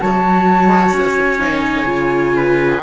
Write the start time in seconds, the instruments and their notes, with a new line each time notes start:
0.00 cello F#3, viola F#4, trumpet C#5, flute A5
0.92 cello C#4, flute G#5
1.39 viola D#4
1.85 cello C#3, viola F4
2.36 trumpet B4